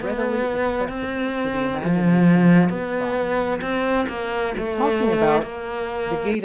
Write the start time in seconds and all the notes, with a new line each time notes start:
0.00 B3
0.88 C4
1.83 F3
2.69 B3
3.61 C4
4.08 A#3
4.57 A3
5.42 A#3